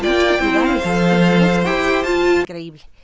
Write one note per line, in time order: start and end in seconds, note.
0.00 0.38 A#3
0.00 0.39 F4
0.00 0.41 D5
0.00 0.64 G5
0.38 0.79 C4
0.38 0.80 E4
0.38 2.45 C5
0.64 1.65 F5
0.84 1.65 F3
0.84 1.65 A4
1.65 2.04 E4
1.65 2.05 G4
1.65 2.03 G5
2.03 2.45 F4
2.03 2.44 A5